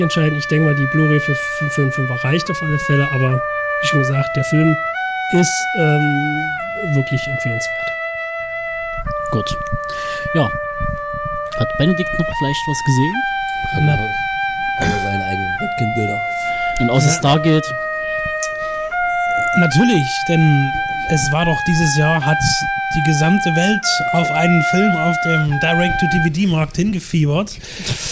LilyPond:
\new Staff \with { instrumentName = "trumpet" } { \time 4/4 \tempo 4 = 73 d''2. cis''4 | d''4 e''4 fis''2 | e''2. d''4~ | d''2 dis''4 ais''4 |
g''2. f''4~ | f''4 dis''2 f''4 | g''2 gis''4 g''4~ | g''4 f''2 g''4 | }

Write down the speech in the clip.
entscheiden. Ich denke mal, die Blu-ray für 5,5 reicht auf alle Fälle, aber wie schon gesagt, der Film ist ähm, wirklich empfehlenswert. Gut. Ja. Hat Benedikt noch vielleicht was gesehen? Krankenhaus. Also seine eigenen Röntgenbilder. Und außer Ja. Stargate? Natürlich, denn es war doch dieses Jahr, hat die gesamte Welt auf einen Film auf dem Direct-to-DVD-Markt hingefiebert.